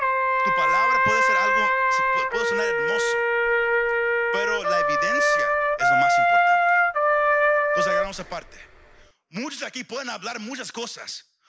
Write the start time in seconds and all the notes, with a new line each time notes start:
0.00 C5
2.31 A#4
4.63 D5
5.78 F5
6.94 D5